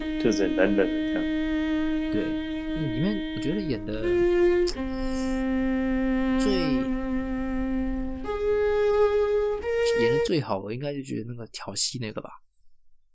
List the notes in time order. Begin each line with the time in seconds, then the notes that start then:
0.00 D#4
4.02 F4
4.75 C4
8.24 G#4
9.62 A#4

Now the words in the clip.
就是冷冷的这样。对，那里面我觉得演的最演的最好，我应该就觉得那个调戏那个吧，